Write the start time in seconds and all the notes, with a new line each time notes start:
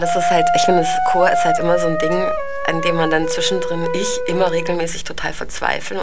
0.00 F5
0.80 F#5
1.19 F5
1.57 D#5
2.37 C#5
3.20 B4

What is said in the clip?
das ist halt, ich finde, das Chor ist halt immer so ein Ding, an dem man dann zwischendrin, ich immer regelmäßig total verzweifle